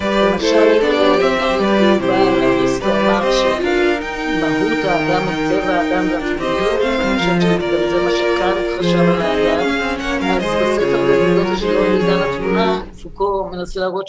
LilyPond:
<<
  \new Staff \with { instrumentName = "violin" } { \time 4/4 \tempo 4 = 150 d''4 c''4 d''4 e''4 | d''4 c''2 d''4 | dis''4 f''4 g''2~ | g''1 |
dis''4 f''4. dis''8 d''4~ | d''2 c''4 dis''4 | f''4 fis''8 f''8 dis''4 cis''4~ | cis''4 c''4 cis''4 ais'4 | }
  \new Staff \with { instrumentName = "violin" } { \time 4/4 b'4 a'4. g'4 c''8 | b'4 g'2 b'4 | c''4 ais'2.~ | ais'1 |
c''2 ais'8 a'8 ais'4~ | ais'2 gis'2~ | gis'4 cis''8 ais'8 c''4 gis'4~ | gis'8 ais'8 gis'2~ gis'8 fis'8 | }
  \new Staff \with { instrumentName = "viola" } { \time 4/4 g'4 e'4 d'4 c'8 g'8~ | g'8 f'8 e'2 g'4~ | g'4 f'4 dis'2~ | dis'2.~ dis'8 f'8 |
g'4 c'4 f'2~ | f'2. dis'4 | cis'2 gis'8 fis'8 f'4~ | f'4 dis'4 cis'2 | }
  \new Staff \with { instrumentName = "cello" } { \time 4/4 g4 a4 b4 c'4 | g4 c2 g4 | c'4 d'4 dis'2 | dis2 dis'4. d'8 |
c'8 ais8 a8 g8 f4 ais4~ | ais2 f4 c'4 | cis'8 c'8 ais8 fis8 gis4 cis4 | f8 fis8 gis8 fis8 f8 cis8 fis4 | }
>>